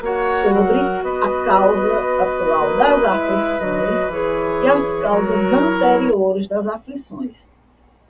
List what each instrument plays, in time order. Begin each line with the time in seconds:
0.00 bassoon A#3, clarinet F#4, oboe C#5, flute F#5
0.53 bassoon F#3, oboe A#4
1.02 bassoon B3, oboe B4, flute D#5
2.59 bassoon A#3
3.08 bassoon G#3, clarinet E4, flute E5
3.59 bassoon F#3, clarinet F#4, flute D#5
4.07 bassoon E3, clarinet G#4, flute C#5
5.10 bassoon F#3, clarinet F#4, oboe A#4
5.62 clarinet E4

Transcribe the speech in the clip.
sobre a causa atual das aflições e as causas anteriores das aflições.